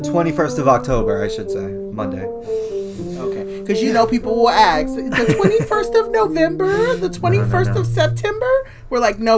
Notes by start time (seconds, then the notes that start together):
0.00 D4
0.45 B3
0.97 A3
1.45 G3
1.98 C4
2.20 A#3
2.45 A3
2.70 G3
2.98 F3
3.20 G3
3.70 A3
4.22 B3
4.72 C4
5.20 A3
5.73 A#3
6.21 D#3
6.71 F3
7.22 A#2